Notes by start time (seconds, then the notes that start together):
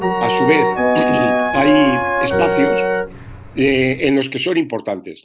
0.00 F#3 F#4 A#4 A#5
0.75 B3 D#5 G#5
1.53 C#4 F4 C#5
2.29 F#3 A#4 F#5